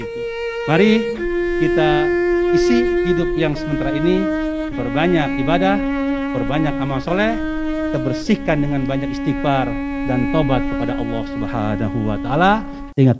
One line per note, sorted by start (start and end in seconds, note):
0.00 1.17 A#4
1.17 3.52 F4
3.54 4.71 D#4
4.71 7.06 C#4
7.06 8.24 D#4
8.25 12.93 C#4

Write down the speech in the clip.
itu. Mari kita isi hidup yang sementara ini, memperbanyak ibadah, perbanyak amal soleh, kita bersihkan dengan banyak istighfar, dan tobat kepada Allah Subhanahu wa taala sehingga